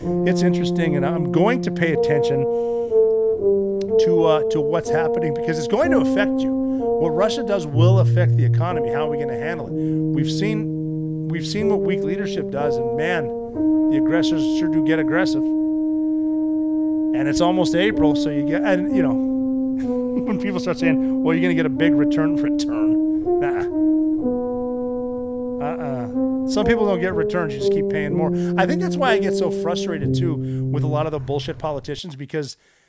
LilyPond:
\new Staff \with { instrumentName = "tuba" } { \time 4/4 \tempo 4 = 62 f2 ais4 a8 g8 | a4 ais4 c'4 ais4 | ais,4 ais4 dis2 | g4 ais4 dis'2~ |
dis'2~ dis'8 d'4 c'8~ | c'8 b4 c'4 d'4 dis'8 | f'8 dis'8 b2 c'8 ais8 | gis8 g8 f4 g4 c4 | }